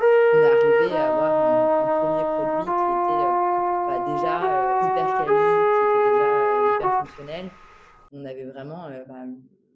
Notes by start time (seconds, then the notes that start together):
0.00 A#4
0.89 D#4
2.66 F4
4.40 F#4
5.26 G#4
6.82 F#4